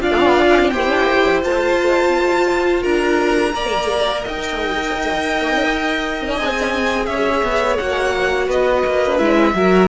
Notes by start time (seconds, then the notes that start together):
0.00 D4 F4 D5 F5
0.69 E4 G4 C5 G5
1.41 F4 A5
2.81 D4 A#4 A#5
3.54 A#3 A#4 D5
4.22 D#4 D#5 G5
6.36 C4 G#4 G#5
7.06 C#4 C#5 E5
7.43 B3
7.77 A#3 F#4 F#5
8.47 B3 B4 D#5
8.85 A#3
9.18 G#3 E4 E5
9.54 F#3 F#4 A#4